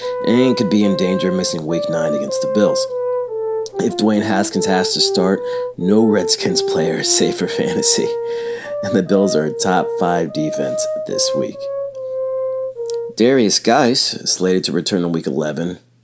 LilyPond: \new Staff \with { instrumentName = "horn" } { \time 4/4 \tempo 4 = 146 b'2 c''2 | d''4. c''4. b'4 | a'4 g'8 f'8 e'4 a'4 | g'4 b'4 a'4. g'8~ |
g'4 f'4 ais'2~ | ais'4 d''4 dis''4 ais'4~ | ais'4 dis''2 c''4 | cis''4 c''2 ais'4 | }